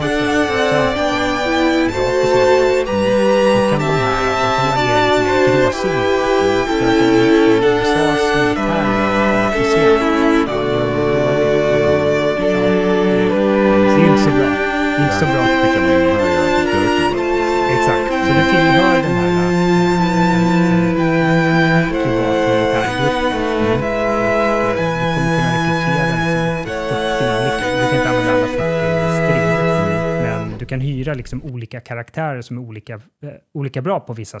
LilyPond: <<
  \new Staff \with { instrumentName = "violin" } { \time 4/4 \tempo 4 = 63 fis''4 g''4 a''4 ais''4 | a''2 g''2 | fis''4 e''2 d''4~ | d''2 b'4 g''4~ |
g''4 a''8 ais''8 a''4 g''4 | a''2 g''4 fis''4~ | fis''4 e''4 gis''2 | fis''2 e''2 | }
  \new Staff \with { instrumentName = "violin" } { \time 4/4 d''2 c''4 b'4 | e''4 d''8 c''8 b'4 a'4~ | a'4 b'4 a'8 e'8 fis'4~ | fis'4 a'4 g'2 |
c''4. ais'8 c''2~ | c''4 b'2 c''4 | b'1 | cis''4 b'2. | }
  \new Staff \with { instrumentName = "viola" } { \time 4/4 a'4 d'8 e'8 fis'4 g'4~ | g'4 fis'4 g'4 e'4 | d'2 cis'4 a4~ | a4 d'2. |
e'4 f'2 e'4 | f'4 e'2. | dis'4 e'2.~ | e'4 dis'4 gis'2 | }
  \new Staff \with { instrumentName = "cello" } { \time 4/4 d'8 c'8 b4 a4 g4 | c'4 d'4 e'4 cis'4 | d'4 g4 a4 d4~ | d4 fis4 g4 d'4 |
c'4 d'4 a4 c'4 | f2 e4 a4 | b8 a8 gis4 e2 | a4 b4 e2 | }
>>